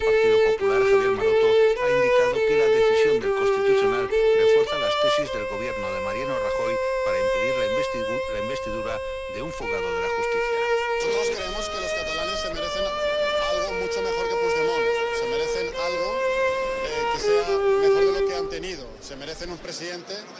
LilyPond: \new Staff \with { instrumentName = "violin" } { \time 4/4 \tempo 4 = 103 a'4 g'4 a'4 b'4 | a'4. g'4. a'4 | d''4 c''2.~ | c''1~ |
c''8 ais'2. dis''8~ | dis''4. d''2 ais'8~ | ais'2. c''4~ | c''4 ais'8 gis'8 g'2 | }